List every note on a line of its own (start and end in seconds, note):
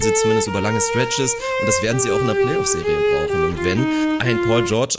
0.00 0.46 A4
0.46 1.39 A#4
1.39 1.86 C5
1.90 2.83 G4
2.83 3.28 G#4
3.28 3.52 G4
3.56 3.75 F4
3.75 4.22 D#4
4.24 4.71 F4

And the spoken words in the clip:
sie zumindest über lange Stretches und das werden sie auch in der Playoff-Serie brauchen. Und wenn ein Paul George